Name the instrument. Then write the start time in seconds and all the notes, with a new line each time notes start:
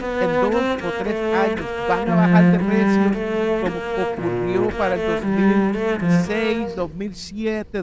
cello
0.00 B3
0.52 C4
0.79 A#3
1.05 A3
1.59 A#3
2.07 F3
2.61 G3
3.13 A3
3.67 A#3
4.18 A#2
4.71 A#3
4.96 A3
5.22 G3
5.74 A3
6.00 F3
6.25 A#3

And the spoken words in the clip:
en dos o tres años van a bajar de precio como ocurrió para el 2006, 2007,